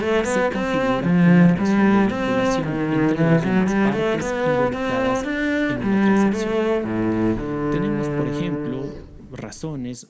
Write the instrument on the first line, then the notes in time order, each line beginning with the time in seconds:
cello
0.00 A3
0.24 B3
0.54 C4
1.03 F3
1.58 G3
2.10 C4
2.64 D#3
3.16 E3
3.44 F#3
3.67 G3
3.92 A3
4.20 B3
4.72 C4
5.23 D4
5.83 G3
6.32 A3
6.84 A2
7.36 D3